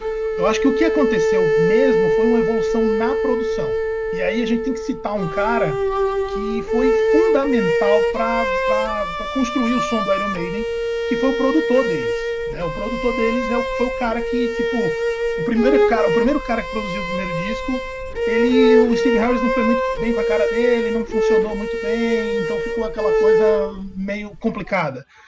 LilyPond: \new Staff \with { instrumentName = "viola" } { \time 4/4 \tempo 4 = 81 a'1~ | a'2. g'4~ | g'4 a'4 ais'4 c''4 | d''2 ais'2~ |
ais'4 c''2 ais'4~ | ais'4 gis'8 ais'8 c''2~ | c''8 ais'8 a'8 ais'8 c''4 ais'4~ | ais'8 a'8 ais'2 a'4 | }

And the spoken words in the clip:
Eu acho que o que aconteceu mesmo foi uma evolução na produção. E aí a gente tem que citar um cara que foi fundamental para construir o som do Iron Maiden, que foi o produtor deles. Né? O produtor deles é o, foi o cara que, tipo, o primeiro cara, o primeiro cara que produziu o primeiro disco, ele, o Steve Harris não foi muito bem com a cara dele, não funcionou muito bem, então ficou aquela coisa meio complicada.